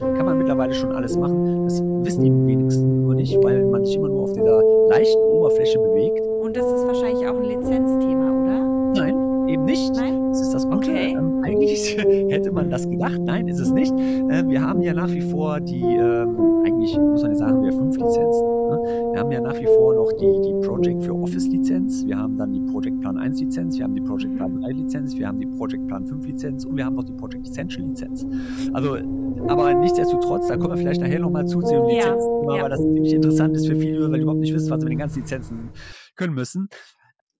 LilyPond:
\new Staff \with { instrumentName = "tuba" } { \time 4/4 \tempo 4 = 55 c'4 f4 c4 g4 | a2 b4 c'4~ | c'2~ c'8 gis8 g8 f8~ | f8 c'4 f4 f'8 e'8 d'8 |
c'8 ais4. a8 g8 f8 c'8~ | c'1~ | c'2. f'4 | f4 ais4 dis2 | }